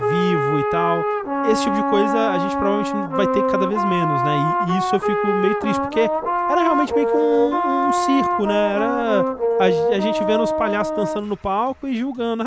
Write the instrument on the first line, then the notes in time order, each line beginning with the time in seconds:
trombone
0.00 G#4
1.25 C#4
3.09 C4
3.75 F4
4.68 F#4
5.01 G#4
5.62 C#4
5.91 D#4
6.25 F4
6.89 A#3
7.51 F4
8.43 D#4
8.74 C#4
9.05 C4
9.36 A#3
9.97 D#4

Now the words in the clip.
vivo e tal. Esse tipo de coisa a gente provavelmente vai ter cada vez menos, né? E, e isso eu fico meio triste, porque era realmente meio que um, um circo, né? Era a, a gente vendo os palhaços dançando no palco e julgando.